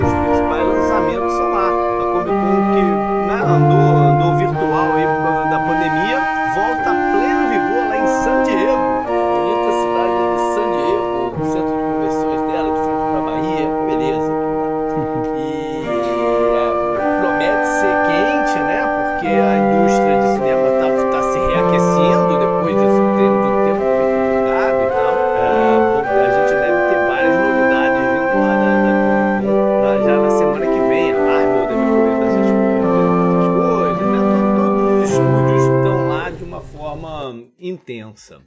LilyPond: <<
  \new Staff \with { instrumentName = "flute" } { \time 4/4 \tempo 4 = 53 ais'8 c''8 d''4 dis''4 f''4 | g''2.~ g''8 gis''8 | ais''2 g''2~ | g''2 d''4 g''4~ |
g''4 f''4 e''8 d''4.~ | d''4 e''4 fis''4 g''4~ | g''2 d''4 e''4~ | e''4 d''2 c''4 | }
  \new Staff \with { instrumentName = "horn" } { \time 4/4 f'4 ais'2.~ | ais'2. c''4 | d''2 ais'2~ | ais'2. d''4~ |
d''4 b'4 c''2 | b'4 c''2 d''4 | c''2 b'8 a'8 g'4 | a'2 g'2 | }
  \new Staff \with { instrumentName = "saxophone" } { \time 4/4 d'8 dis'8 f'4 g'4 f'4 | dis'2 f'4 dis'4 | f'2 dis'2~ | dis'2 f'4 d'4~ |
d'4 g'2 a'4 | g'2 a'4 g'8 f'8 | e'4 d'4 g'8 f'8 e'8 d'8 | c'2 b4 e'4 | }
  \new Staff \with { instrumentName = "double bass" } { \time 4/4 ais2 g4 d4 | dis4 dis'4 d'4 c'4 | ais2 dis2~ | dis2 ais4 b4~ |
b4 g4 c'4 f4 | g4 c'4 b8 a8 b4 | c'4 g2 c'8 b8 | a8 g8 f4 g4 c4 | }
>>